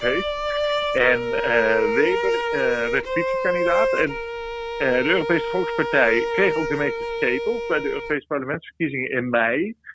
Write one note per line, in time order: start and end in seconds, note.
0.00 1.00 D5
1.00 3.03 A#4
3.05 4.06 C5
4.07 8.14 A#4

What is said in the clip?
heeft. En Weber werd vicekandidaat en uh, de Europese Volkspartij kreeg ook de meeste zetels bij de Europese parlementsverkiezingen in mei